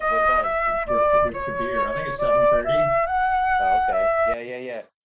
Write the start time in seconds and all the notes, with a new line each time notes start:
0.00 D#5
0.42 E5
0.86 D5
1.33 C#5
2.18 D5
2.64 E5
3.06 F#5
3.92 E5